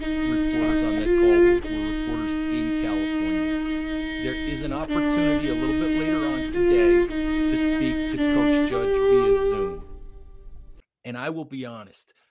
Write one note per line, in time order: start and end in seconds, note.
0.00 1.05 D#4
1.05 1.59 F4
1.64 4.88 D#4
4.88 5.42 D4
5.42 6.52 D#4
6.53 7.08 F4
7.08 8.16 D#4
8.16 8.70 D4
8.70 9.79 G4